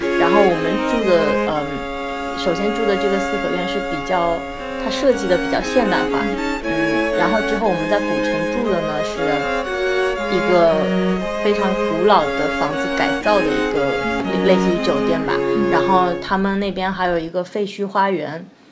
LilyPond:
<<
  \new Staff \with { instrumentName = "violin" } { \time 4/4 \tempo 4 = 118 cis''4 dis''2 f''4~ | f''1~ | f''2 fis''4 gis''8 fis''8 | f''8 a''8 gis''4 fis''4 gis''4~ |
gis''4 dis''4 f''4 fis''4 | f''4 dis''2. | f''4 fis''4 gis''8 fis''8 f''4 | dis''2 cis''2 | }
  \new Staff \with { instrumentName = "violin" } { \time 4/4 gis'4. ais'8 c''4 cis''4~ | cis''1~ | cis''2. gis'4~ | gis'4 cis''2 c''4~ |
c''2 cis''2~ | cis''2 c''2 | cis''2 gis'2 | ais'4 gis'2. | }
  \new Staff \with { instrumentName = "viola" } { \time 4/4 f'4 dis'4 gis'2~ | gis'1~ | gis'2 cis'4 dis'4 | cis'8 dis'8 e'4 dis'8 cis'8 dis'4~ |
dis'4 gis'2 fis'4 | gis'4 ais'4 gis'2~ | gis'4 cis'4 dis'4 cis'4~ | cis'4 c'4 f'2 | }
  \new Staff \with { instrumentName = "cello" } { \time 4/4 cis'4 c'4 gis4 cis'4~ | cis'1~ | cis'4 c'4 ais4 c'4 | cis'4 a2 gis4~ |
gis2 cis'8 c'8 ais4 | gis4 fis4 gis2 | cis'4 ais4 c'4 cis'4 | fis4 gis4 cis2 | }
>>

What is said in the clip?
然后我们住的，嗯，首先住的这个四合院是比较，它设计的比较现代化，嗯，然后之后我们在古城住的呢是一个。非常古老的房子改造的一个类类似于酒店吧，然后他们那边还有一个废墟花园，